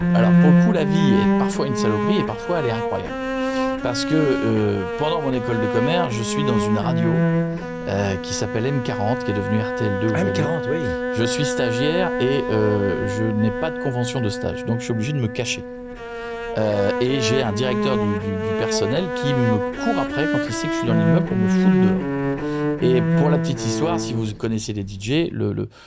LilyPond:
\new Staff \with { instrumentName = "cello" } { \time 4/4 \tempo 4 = 79 f4 g4 gis4 ais4 | c'4 cis'4 ais4 b4 | gis4 e4 b2~ | b1~ |
b1~ | b4 ais4 b8 a8 gis4 | a4 b4 cis'8 d'8 e'8 e8 | fis4 cis8 d8 e4 a,4 | }